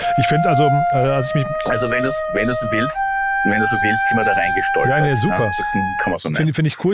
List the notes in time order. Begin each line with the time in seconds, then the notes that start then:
0.00 F5
1.06 D#5
2.93 G5
5.07 G#5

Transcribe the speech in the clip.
Ich finde also, äh, als ich mich also wenn du wenn du so willst, wenn du so willst, sind wir da reingestolpert. Ja, nee, super. Ja, so kann man so Finde find ich cool.